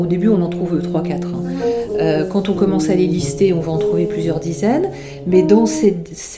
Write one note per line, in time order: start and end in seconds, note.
0.00 1.59 F3
1.59 1.86 A#3
1.87 2.13 G#3
2.13 2.53 F#3
2.54 2.64 F3
2.64 3.17 D#3
3.18 3.71 C#3
3.72 4.24 G#3
4.24 5.30 C#3
5.31 5.85 D#4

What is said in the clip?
au début on en trouve 3-4. Hein. Euh, quand on commence à les lister, on va en trouver plusieurs dizaines. Mais dans ces,